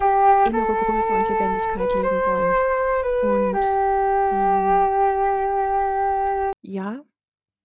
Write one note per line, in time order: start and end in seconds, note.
0.00 0.49 G4
0.52 1.77 A4
1.77 2.02 B4
2.03 3.03 C5
3.03 3.53 B4
3.53 6.53 G4